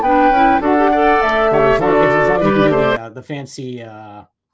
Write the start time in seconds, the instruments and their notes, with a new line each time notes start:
0.00 bassoon B3, clarinet D4, oboe B4, flute G5
0.29 bassoon C#4, clarinet E4
0.60 bassoon D4, clarinet F#4, oboe A4, flute F#5
0.77 clarinet G4
0.91 clarinet A4, oboe D5
1.21 bassoon A3, flute E5
1.51 clarinet G4, oboe C#5
1.78 bassoon D3, clarinet F#4, oboe A4, flute D5
2.39 bassoon G3, clarinet G4, oboe B4
2.69 bassoon A3, oboe C5